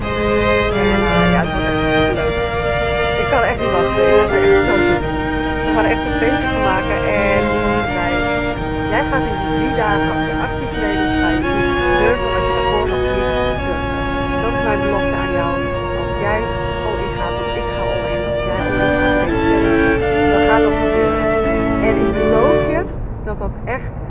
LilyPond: <<
  \new Staff \with { instrumentName = "violin" } { \time 4/4 \tempo 4 = 84 dis''4 f''4 g''4 f''4~ | f''4 dis''4 f''4 g''4~ | g''2 f''2 | g''2. fis''4 |
gis''4 ais''4 gis''2~ | gis''2 ais''2~ | ais''2 g''4 a''8 g''8 | f''4 e''2 d''4 | }
  \new Staff \with { instrumentName = "violin" } { \time 4/4 c''4 d''4 dis''4 d''4~ | d''4 c''4 ais'2~ | ais'4 c''2 ais'4~ | ais'1 |
cis''2 dis''4 cis''4~ | cis''1 | d''2. a'4~ | a'2~ a'8 g'8 fis'4 | }
  \new Staff \with { instrumentName = "viola" } { \time 4/4 gis'2 ais'2~ | ais'4 g'8 gis'8 g'8 f'8 dis'4~ | dis'2. d'4 | dis'1 |
f'4 fis'2 f'4~ | f'1~ | f'2 d'4 e'4 | d'2 cis'4 a4 | }
  \new Staff \with { instrumentName = "cello" } { \time 4/4 gis4 g8 f8 dis4 ais4~ | ais4 c'4 d'4 dis'4~ | dis'8 d'8 c'8 ais8 gis4 ais4 | dis2. dis'4 |
cis'8 b8 ais4 b4 cis'4~ | cis'2 ais2~ | ais2 b4 cis'4 | d'4 a4 a,4 d4 | }
>>